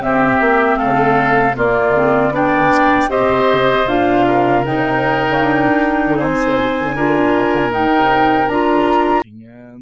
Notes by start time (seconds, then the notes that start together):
0.00 C4 G4 E5
0.40 A#3
0.76 A3 A4 F5
1.55 A#3 F4 D5
1.94 C4
2.30 B3 D4 D5 G5
3.08 C4 G4 C5 D#5
3.87 D4 F4 F5
4.26 A#4
4.64 D#4 G5
5.41 D4
6.17 C4 C5 G#5
6.94 D4 F4 A#4
7.69 D#4 G5
8.47 D4 F4 A#5